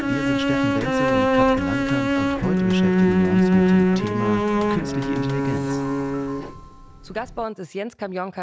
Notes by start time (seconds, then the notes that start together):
0.00 C#4
0.84 C4
1.58 C#4
2.41 F#3
3.99 G#3
4.80 C#3